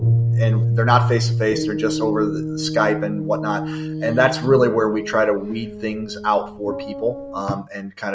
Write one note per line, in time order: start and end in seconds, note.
0.00 1.48 A#2
1.49 4.44 D#3
4.44 6.67 G#3
6.67 7.41 C#4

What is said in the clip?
and they're not face to face; they're just over the, the Skype and whatnot. And that's really where we try to weed things out for people, um, and kind